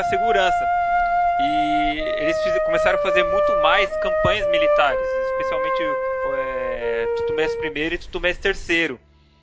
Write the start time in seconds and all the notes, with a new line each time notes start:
0.00 F5
1.96 D#5
2.90 D5
3.88 D#5
4.39 D5
4.89 C5
6.80 A#4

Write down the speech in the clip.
a segurança. E eles fiz- começaram a fazer muito mais campanhas militares, especialmente é, Tutmés I e Tutmés III.